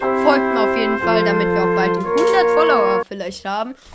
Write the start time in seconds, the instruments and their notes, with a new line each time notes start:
0.00 tuba C4, trombone E4, horn G4, trumpet C5
1.01 tuba F3, trombone F4, horn A4
2.03 tuba A#3, horn A#4, trumpet C#5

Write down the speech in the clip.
Folgt mir auf jeden Fall, damit wir auch bald die 100 Follower vielleicht haben.